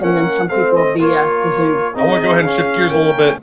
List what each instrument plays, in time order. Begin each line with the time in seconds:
0.00 tuba A#3, trombone C#4, horn A#4, trumpet F#5
0.48 tuba A3, trombone C4, horn C5, trumpet F5
0.75 trumpet D#5
0.96 tuba A#3, trombone F4, horn A#4, trumpet C#5
1.93 tuba C4, trombone D#4, horn G#4, trumpet D#5
2.39 tuba C#4, trombone C#4, trumpet F5
2.89 tuba A#3, horn A#4, trumpet G5